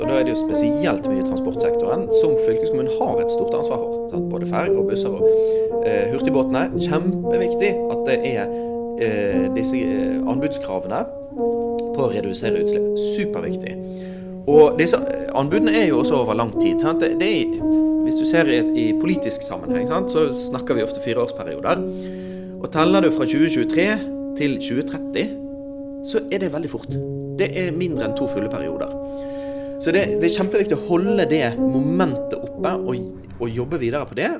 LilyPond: \new Staff \with { instrumentName = "tuba" } { \time 4/4 \tempo 4 = 58 dis'8 d'8 c'8 ais8 a4 ais4 | f8 g8 a8 ais8 c'8 f8 ais4~ | ais4 c'4 cis'4 ais4 | gis4 fis4 b8 cis'8 dis'8 b8 |
e'4 dis'4. cis'8 b4 | cis'4 fis4 dis'4 cis'4~ | cis'2 cis4 cis'4~ | cis'4 gis4 ais8 c'8 cis'8 fis8 | }